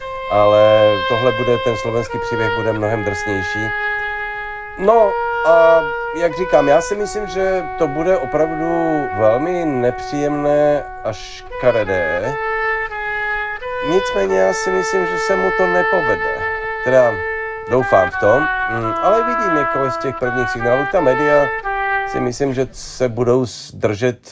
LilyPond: \new Staff \with { instrumentName = "oboe" } { \time 4/4 \tempo 4 = 86 c''2. ais'4 | gis'2. ais'4~ | ais'4 b'4 fis'2~ | fis'1~ |
fis'8 b'8 gis'8 a'4 gis'4 b'8~ | b'8 a'2.~ a'8~ | a'4. g'8 fis'4 e'4~ | e'4 fis'8 g'8 a'4 g'4 | }